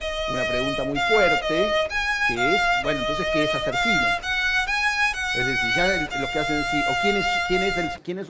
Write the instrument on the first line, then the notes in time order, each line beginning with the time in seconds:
violin
0.00 D#5
0.95 F5
1.41 D#5
1.90 G#5
2.36 F5
2.83 D#5
3.72 F5
4.23 F#5
4.66 G#5
5.13 F#5
6.10 F5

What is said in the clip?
una pregunta muy fuerte, que es, bueno, entonces, ¿qué es hacer cine? Es decir, ya los que hacen cine, o quién es, quién, es el- quién es